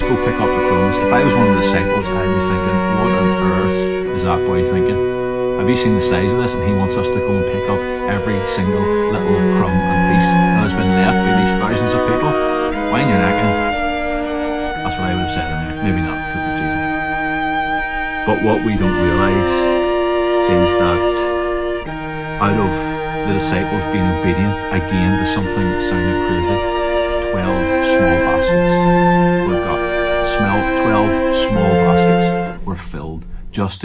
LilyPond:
<<
  \new Staff \with { instrumentName = "violin" } { \time 4/4 \tempo 4 = 59 b'2 cis''2 | dis''1~ | dis''4. gis''4 fis''4 dis''8~ | dis''8 f''4. fis''4. g''8~ |
g''2~ g''8 ais''4.~ | ais''4. g''2~ g''8~ | g''8 gis''8 ais''2 g''4 | a''4 g''2 f''4 | }
  \new Staff \with { instrumentName = "violin" } { \time 4/4 fis'4 b'4 ais'2 | b'1~ | b'2~ b'8 ais'4 fis'8~ | fis'8 b'4 ais'2~ ais'8~ |
ais'2~ ais'8 d''4.~ | d''4. ais'2~ ais'8~ | ais'2 d''4 c''4~ | c''4 d''4 c''2 | }
  \new Staff \with { instrumentName = "viola" } { \time 4/4 d'2 fis'2~ | fis'1~ | fis'8 gis'4 cis'2 dis'8~ | dis'4. d'4 dis'4.~ |
dis'2~ dis'8 f'4.~ | f'4. dis'2~ dis'8~ | dis'4 f'2 e'4 | f'2 e'4 a'4 | }
  \new Staff \with { instrumentName = "cello" } { \time 4/4 b4 g4 fis2 | b,2.~ b,8 b8 | ais8 gis8 fis8 f4 fis4 b8 | ais8 gis4 ais4 dis4.~ |
dis4. dis'4 d'8 c'8 ais8~ | ais4. dis2~ dis8 | dis'4 d'4 ais4 c'4 | f4 ais4 c'4 f4 | }
>>